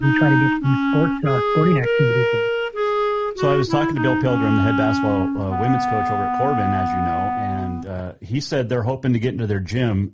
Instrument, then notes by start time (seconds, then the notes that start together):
clarinet
0.00 D#4
0.60 C#4
1.22 G#4
1.81 A#4
2.73 G#4
3.35 F#4
3.66 E4
3.94 D#4
4.23 C#4
5.48 B3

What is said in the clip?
we try to get some sport uh, sporting activities in. So I was talking to Bill Pilgrim, the head basketball uh, women's coach over at Corban, as you know, and uh, he said they're hoping to get into their gym